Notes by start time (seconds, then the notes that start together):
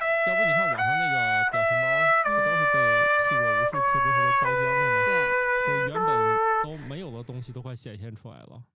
0.00 E5
0.77 F#5
1.52 E5
2.24 D5
3.73 C#5
4.44 B4
5.94 A4